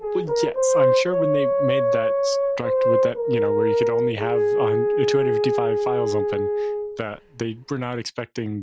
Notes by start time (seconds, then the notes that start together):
0.00 G#4
0.27 A#4
0.54 C5
1.06 C#5
2.62 C5
3.14 A#4
4.18 G#4